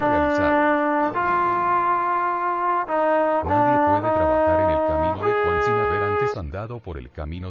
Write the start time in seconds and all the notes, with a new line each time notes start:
0.00 D4
1.14 F4
2.87 D#4
3.47 D4
4.02 D#4
5.22 G#4